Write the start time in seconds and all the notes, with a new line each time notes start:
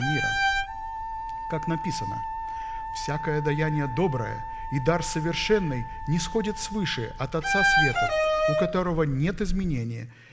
0.00 G5
0.66 A5
7.42 G5
7.94 F5
8.09 D#5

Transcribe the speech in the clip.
мира. Как написано, «Всякое даяние доброе и дар совершенный не сходит свыше от Отца Светов, у которого нет изменения